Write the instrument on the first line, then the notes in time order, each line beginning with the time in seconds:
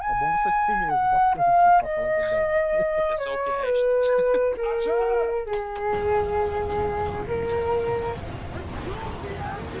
flute
0.00 G#5
0.89 F#5
1.37 F5
1.82 D#5
3.18 C#5
3.63 B4
4.56 A#4
5.46 G#4
7.27 A#4